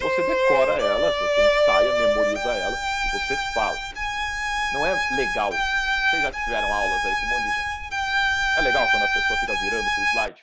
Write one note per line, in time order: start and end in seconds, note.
0.00 0.79 C5
0.79 2.35 D5
2.35 3.93 G5
3.95 5.50 G#5
5.50 6.29 G5
6.33 7.90 G#5
7.90 9.47 G5
9.47 10.26 G#5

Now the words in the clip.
você decora ela, você ensaia, memoriza ela e você fala. Não é legal. Vocês já tiveram aulas aí com um monte de gente. É legal quando a pessoa fica virando para o slide,